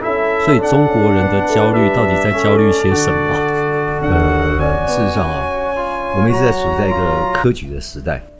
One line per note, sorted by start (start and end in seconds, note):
0.00 0.62 C#4
0.00 0.57 E4
0.00 1.15 A4
0.00 0.60 E5
0.57 2.29 D4
0.57 0.86 D4
0.57 1.73 F#5
0.86 1.15 C#4
1.16 1.47 B3
1.16 2.30 B4
1.47 1.75 A3
1.73 2.32 G3
1.73 2.57 E5
2.30 2.88 A3
2.30 2.87 C#4
2.30 4.59 A4
2.57 4.00 D5
2.88 4.00 D3
2.88 5.76 F#4
4.00 4.57 D4
4.00 4.59 F#5
4.59 4.87 C#4
4.59 5.16 D5
4.59 6.30 G#5
4.87 5.14 B3
5.14 6.28 C#4
5.14 7.44 C#5
5.76 6.29 F4
6.28 7.42 F#3
6.28 6.86 F#4
6.28 7.44 A#5
6.89 7.44 F4